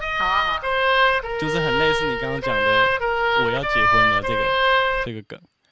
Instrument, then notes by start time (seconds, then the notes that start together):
oboe
0.00 D#5
0.62 C5
1.23 A#4
2.42 C5
3.00 A#4
3.62 D5
4.22 C5